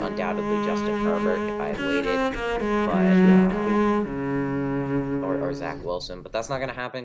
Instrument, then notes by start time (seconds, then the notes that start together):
cello
0.00 G#3
1.77 C#4
2.04 C4
2.34 A#3
2.60 G#3
2.92 F#3
3.51 G#3
4.05 C#3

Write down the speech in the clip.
undoubtedly Justin Herbert if I had waited, but sure. uh, yeah or, or Zach Wilson, but that's not going to happen